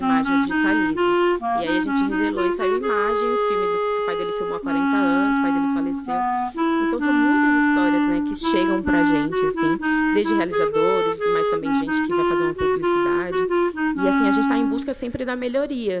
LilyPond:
\new Staff \with { instrumentName = "clarinet" } { \time 4/4 \tempo 4 = 129 c'8 cis'8 dis'4 f'4 ais8 dis'8 | cis'8 dis'8 f'8 fis'8 gis'2~ | gis'2 cis'2~ | cis'4 b4 e'4 d'4~ |
d'2 e'4 d'4 | fis'8 e'8 dis'4 e'8 gis'8 a'4 | gis'4 cis'8 dis'8 f'4 fis'8 f'8~ | f'8 fis'8 f'8 dis'8 cis'2 | }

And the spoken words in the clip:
imagem eu digitalizo. E aí a gente revelou e saiu imagem, o filme do que o pai dele filmou há 40 anos, o pai dele faleceu. Então são muitas histórias, né, que chegam para a gente, assim, desde realizadores, mas também gente que vai fazer uma publicidade. E assim a gente está em busca sempre da melhoria,